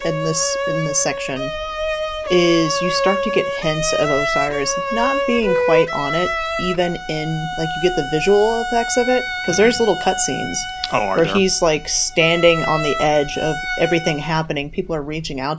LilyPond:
\new Staff \with { instrumentName = "violin" } { \time 4/4 \tempo 4 = 133 cis''2. dis''4~ | dis''4 cis''2. | dis''4 e''4 cis''2 | b'4 e''2 fis''4~ |
fis''1~ | fis''1~ | fis''2. e''4~ | e''4 fis''2. | }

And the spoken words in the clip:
in this in this section is you start to get hints of Osiris not being quite on it even in like you get the visual effects of it because hmm. there's little cutscenes oh, where there? he's like standing on the edge of everything happening. People are reaching out